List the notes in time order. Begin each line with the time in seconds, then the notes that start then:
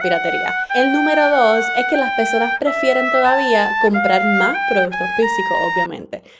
0.00 F#5
0.68 G5
1.32 F#5
1.94 G5
2.65 E5
3.24 A5
3.93 F5
4.54 G5
4.90 G#5
5.22 A#5